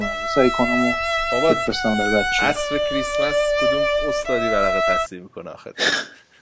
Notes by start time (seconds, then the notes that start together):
0.00 E5
1.71 F#5
2.55 D5
4.24 E5